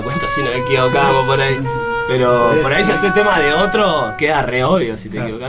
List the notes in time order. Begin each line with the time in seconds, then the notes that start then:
0.00 C#5
0.53 B4
1.63 A#4
2.16 B4
2.71 F#4